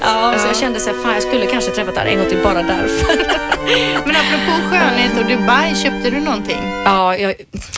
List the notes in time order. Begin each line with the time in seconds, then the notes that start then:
0.00 A#3 F#4 C#5 F#5
0.51 B3 B4 D#5
2.02 C4 E4 A4 E5
2.31 F#5
2.54 C#4 A#4 G5
2.80 A4
3.05 D4
3.29 A#4
3.54 D3 C5
3.60 F#5
4.07 G3 A#4 G5
6.45 B4 F5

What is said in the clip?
Ja, så jag kände så här, fan jag skulle kanske träffat där en gång till bara därför. Men apropå skönhet och Dubai, köpte du någonting? Ja, jag